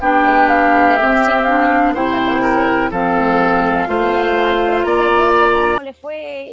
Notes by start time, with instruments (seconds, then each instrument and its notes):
0.00 bassoon B3, clarinet D4, oboe G4, flute G5
0.48 flute F5
0.96 clarinet C4, bassoon C4, flute E5
1.44 clarinet D4, flute F5
1.94 bassoon C3, clarinet E4, oboe C5, flute G5
2.41 oboe A#4
2.91 bassoon F3, clarinet C4, oboe A4, flute F5
3.86 bassoon A3, clarinet F4, oboe C5
4.83 bassoon A#3, oboe D5, flute A#5